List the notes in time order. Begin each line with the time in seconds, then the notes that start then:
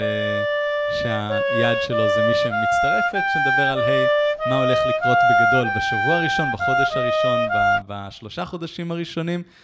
0.00 D5
1.28 C#5
1.89 D5
2.50 F5
3.12 G5
3.74 D5
4.38 D#5
5.00 F5
5.62 G5
6.58 F5
6.89 D#5
7.48 F5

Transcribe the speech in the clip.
אה, שהיעד שלו זה מי שמצטרפת, שנדבר על, היי, מה הולך לקרות בגדול בשבוע הראשון, בחודש הראשון, ב- בשלושה חודשים הראשונים,